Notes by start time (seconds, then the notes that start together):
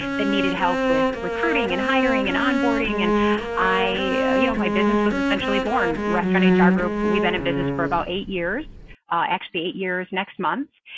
0.00 C#4
0.58 C4
1.13 A#3
1.69 C4
2.27 C#4
2.86 G#3
3.39 A#3
3.97 C4
4.56 G#3
5.11 C#4
5.40 C4
5.66 A#3
5.96 G#3
6.22 F#3
6.80 G#3
7.38 C#3